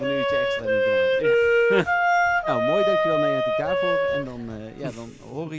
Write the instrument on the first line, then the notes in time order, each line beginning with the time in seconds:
clarinet
0.00 C#5
0.64 C5
1.21 A#4
1.85 F5
2.42 D#5
3.63 C#5